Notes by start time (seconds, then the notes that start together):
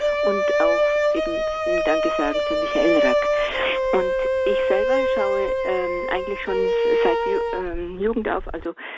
0.00 D5
1.16 D#5
2.33 D5
3.52 C5
6.45 A#4